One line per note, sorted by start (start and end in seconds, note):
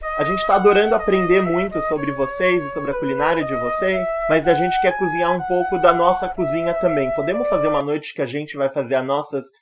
0.01 0.50 D#5
0.50 0.98 F#5
0.98 1.45 D#5
1.45 1.69 E5
1.70 1.95 D#5
1.96 2.91 C#5
2.91 3.39 B4
3.39 3.88 D#5
3.91 4.40 E5
4.42 4.88 F#5
4.88 5.37 G#5
5.37 6.34 F#5
6.36 7.32 E5
7.32 7.81 D5